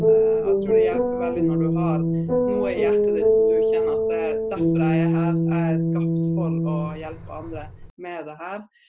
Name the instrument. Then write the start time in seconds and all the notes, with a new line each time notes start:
tuba
0.00 A3
0.44 G3
0.67 A3
0.92 B3
1.36 E3
2.29 B3
2.75 G#3
3.20 A3
4.56 E3